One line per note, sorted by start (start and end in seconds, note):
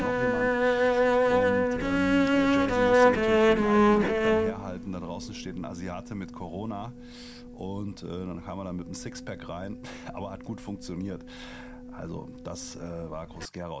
0.00 1.79 B3
1.81 2.69 C#4
2.69 3.13 B3
3.15 3.56 A3
3.56 4.01 G#3
4.08 4.49 A3
4.49 13.45 B3